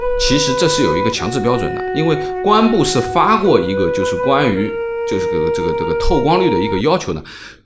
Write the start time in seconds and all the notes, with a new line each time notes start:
0.00 B4
1.15 F#4
3.43 B4
4.54 A#4